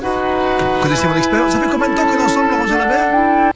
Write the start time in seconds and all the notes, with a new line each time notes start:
0.00 D#4 F#4 B4 F#5
0.89 E4 G#5
1.77 C#4 A4 A5
2.67 D4 F#5
3.11 E4 G5